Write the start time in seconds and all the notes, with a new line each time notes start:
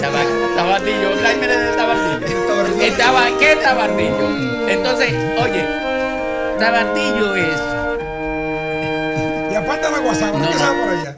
0.00 A#3 F4 A#4 C#5
0.73 C4 D#4 G#4 C5
1.13 C#4
1.49 D#4 A#4
1.83 G4
2.01 A4
2.20 A#3 F4 A#4 C#5
2.58 G#4
2.75 F5
2.92 C4 D#4 G4 D#5
3.29 A#3
3.61 C5 F5
3.69 G#3
4.37 A#3 D4 A#4
5.08 D#4 G5
5.48 D4
5.80 C4 C5
6.17 A#3
6.56 G#3 F5
7.25 A#3 D4 A#4
7.98 D#3 D#4 G5
9.60 D#4
9.97 G#5
10.33 D4 F4 A#5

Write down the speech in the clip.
Taba- Tabardillo, Grimer es de Tabardillo. De. Eh, ¿Qué Tabardillo? Entonces, oye, Tabardillo es. Y aparte de la guasábana, No, ¿qué no. sabe por allá?